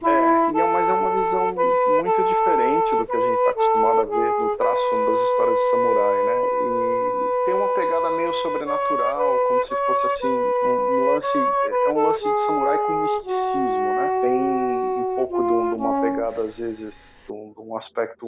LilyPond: \new Staff \with { instrumentName = "saxophone" } { \time 4/4 \tempo 4 = 118 e'4 a'2 b'4 | a'2 b'4 a'4 | gis'4 b'2.~ | b'1~ |
b'4 cis''4 b'4 cis''4 | b'2 cis''4 b'8 a'8 | gis'2 fis'2~ | fis'2 f'4 cis'4 | }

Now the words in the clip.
É, e é, mas é uma visão muito diferente do que a gente tá acostumado a ver do traço das histórias de samurai, né? E tem uma pegada meio sobrenatural, como se fosse assim, um, lance. É um lance de samurai com misticismo, né? Tem um pouco de, um, de uma pegada, às vezes, de um, de um aspecto